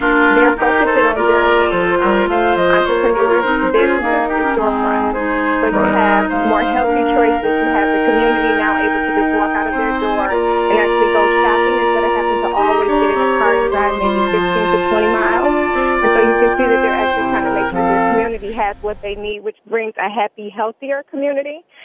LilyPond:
<<
  \new Staff \with { instrumentName = "flute" } { \time 4/4 \tempo 4 = 105 ais'4. c''8 d''4 c''4 | f''8 dis''8 cis''4 c''4 ais'4 | gis'4 c''4 dis''4 f''4~ | f''4 g''2.~ |
g''4. gis''8 ais''2~ | ais''1 | c'''4 a''2. | g''2. f''4 | }
  \new Staff \with { instrumentName = "oboe" } { \time 4/4 f'4 g'8 a'8 ais'4 a'8 ais'8 | c''4. ais'4 gis'4 g'8 | dis'4 gis'4 ais'4 c''4 | ais'1~ |
ais'4 c''4 d''2~ | d''2 dis''8 cis''4. | c''2. d''4~ | d''4 c''4. ais'8 a'4 | }
  \new Staff \with { instrumentName = "clarinet" } { \time 4/4 d'4 dis'4 f'2~ | f'4. g'16 f'16 dis'8 f'8 ais8 dis'16 cis'16 | c'4 dis'2. | d'4 dis'2.~ |
dis'2 f'2~ | f'2 g'2~ | g'8 f'2.~ f'8~ | f'2 e'4 c'4 | }
  \new Staff \with { instrumentName = "bassoon" } { \time 4/4 ais4 dis4 ais4 f8 g8 | a8 f8 ais4 c'8 cis'8 dis'4 | gis2 g4 gis4 | ais4 dis2. |
dis'4 c'4 ais2~ | ais2 dis'8 d'8 c'8 ais8 | gis8 g8 f4 f'8 e'8 d'8 c'8 | ais4 c'4 c4 f4 | }
>>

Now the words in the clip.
they're focusing on bringing um, entrepreneurs, businesses to storefronts. So you Right. have more healthy choices. You have the community now able to just walk out of their door and actually go shopping instead of having to always get in a car and drive maybe 15 to 20 miles. And so you can see that they're actually trying to make sure that the community has what they need, which brings a happy, healthier community.